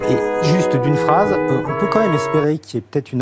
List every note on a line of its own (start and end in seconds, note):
0.00 0.38 G#3
0.00 1.64 B3
0.00 0.81 D#4
0.00 0.82 G#4
0.41 0.81 F#3
0.81 1.22 E3
0.81 1.64 G#4
0.81 1.66 B4
1.24 1.64 D#3
1.64 2.44 C#3
1.64 2.44 E4
1.64 2.44 A#4
1.64 2.44 C#5